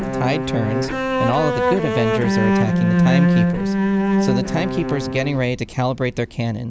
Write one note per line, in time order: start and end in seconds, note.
0.00 0.88 C3
0.91 1.34 C4
1.34 1.77 B3
1.77 2.21 A3
2.23 2.66 G3
2.66 3.54 F3
3.56 4.44 G3
4.44 5.32 C3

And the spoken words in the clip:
The tide turns, and all of the good Avengers are attacking the timekeepers. So the timekeepers getting ready to calibrate their cannon.